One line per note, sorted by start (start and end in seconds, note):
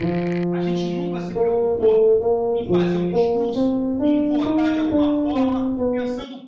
0.00 1.33 F3
1.35 1.79 A#3
1.80 2.20 A3
2.20 2.65 A#3
2.68 3.12 F3
3.12 3.55 A#3
3.55 3.99 C4
3.99 4.44 D4
4.45 4.89 D#4
4.91 5.34 D4
5.34 5.77 C4
5.77 6.22 B3